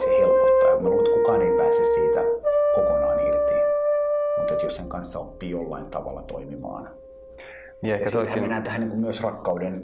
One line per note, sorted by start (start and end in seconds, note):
0.00 0.80 C5
0.82 2.42 A#4
2.43 4.81 D5
4.81 9.59 C5